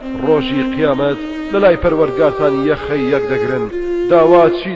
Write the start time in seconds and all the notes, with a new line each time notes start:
0.01 C4
0.91 D#4
1.85 G4
2.77 G#4
3.70 F4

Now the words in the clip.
ڕۆژی قیامەت لە لای پەروەردگارتان یەخەی یەک دەگرن. داوا چی